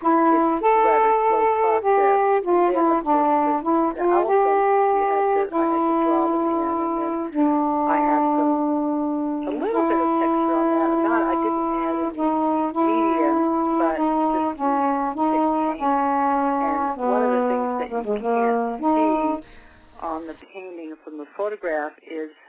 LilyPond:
\new Staff \with { instrumentName = "saxophone" } { \time 4/4 \tempo 4 = 99 e'4 a'2 g'4 | f'8 e'8 d'4 e'8 f'8 g'4~ | g'4 e'2. | d'1 |
e'1 | dis'4 e'2 dis'4 | cis'4 dis'4 cis'2 | b4. ais16 gis16 ais4 dis'4 | }